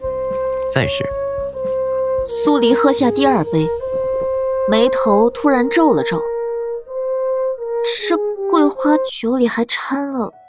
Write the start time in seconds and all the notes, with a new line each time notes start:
0.00 C5
0.76 C#5
1.53 C5
2.28 A#4
3.00 G#4
3.42 A#4
3.79 C5
5.33 A#4
6.86 C5
7.57 A#4
7.99 G#4
8.35 G4
8.75 C5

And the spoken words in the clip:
再试。苏黎喝下第二杯，眉头突然皱了皱。桂花酒里还掺了